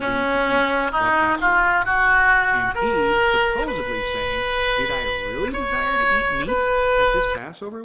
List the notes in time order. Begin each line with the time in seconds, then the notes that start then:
0.00 C#4
0.91 D#4
1.41 F4
1.85 F#4
2.74 A#4
3.66 B4
5.52 C#5
6.47 B4